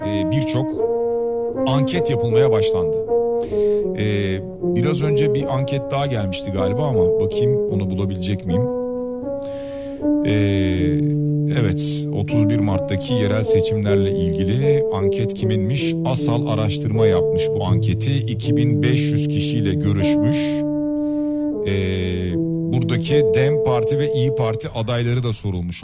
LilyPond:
\new Staff \with { instrumentName = "tuba" } { \time 4/4 \tempo 4 = 78 dis'4 ais4 c'8 ais8 a4 | ais8 gis8 fis4 f8 gis8 cis'4~ | cis'8 b8 a8 gis8 fis4 b4 | cis'4 d'4 d2 |
d'8 cis'8 b8 a8 g4 a8 g8 | fis8 e8 d4 a4 a,4 | d2 d'2 | gis4 e4 a2 | }